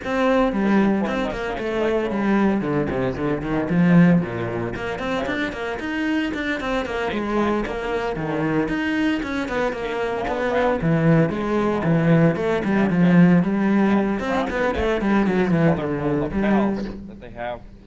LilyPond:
\new Staff \with { instrumentName = "cello" } { \time 4/4 \tempo 4 = 114 c'4 g4 c'8 ais8 a4 | g4 d8 c8 d8 dis8 f4 | ais,4 ais8 c'8 d'8 ais8 dis'4 | d'8 c'8 ais8 gis4 ais4 dis8~ |
dis8 dis'4 cis'8 b8 ais4 b8~ | b8 e4 gis4 e4 a8 | g8 f4 g4. c'8 b8 | a8 g8 fis8 e8 d4 g4 | }